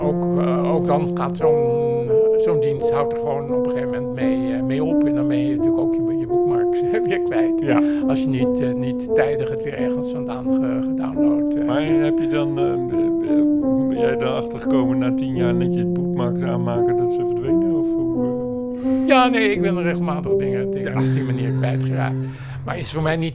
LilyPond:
\new Staff \with { instrumentName = "tuba" } { \time 4/4 \tempo 4 = 86 f2 ais4 a4 | ais4 b4 c'4 d'4 | e'4 f'4. e'8 d'8 c'8 | b4 a4 b4 c'4 |
d'4 e'4 f'8 e'8 d'8 c'8 | ais4 c'4 f2 | f'4 e'4 b4 c'4 | f4 g4 c2 | }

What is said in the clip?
ook, ook dan gaat zo'n zo'n dienst houdt er gewoon op een gegeven moment mee, mee op. En dan ben je natuurlijk ook je, je bookmarks weer kwijt. Ja. Als je niet, niet tijdig het weer ergens vandaan ge, gedownload. maar heb je dan, ben jij dan achtergekomen na tien jaar netjes bootmarks aanmaken dat ze verdwenen? Of hoe, Ja, nee, ik ben regelmatig dingen, dingen op die manier kwijtgeraakt. Maar is voor mij niet